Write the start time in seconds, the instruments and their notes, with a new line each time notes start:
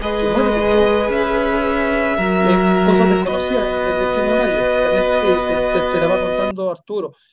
0.00 cello G#3, viola G#4, violin B4 D#5
1.09 cello C#4, violin E5
2.16 cello F#3, viola F#4, violin A#4
3.25 cello B3, violin B4 D#5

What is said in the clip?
que muere el 21 de mayo. De cosas desconocidas del 21 de mayo, también te, te, la va contando Arturo.